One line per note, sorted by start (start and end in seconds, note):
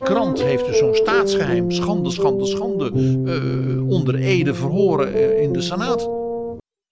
0.01 0.37 C4
0.38 0.71 B3
0.71 1.07 A3
1.09 1.46 G3
1.46 2.17 F3
2.17 2.90 G3
2.93 4.39 C3
4.39 4.73 F3
4.73 5.10 G3
5.12 5.48 A3
5.48 5.85 F3
5.85 6.58 A#3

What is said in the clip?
krant heeft dus zo'n staatsgeheim, schande, schande, schande, eh, onder ede verhoren eh, in de Senaat. Dat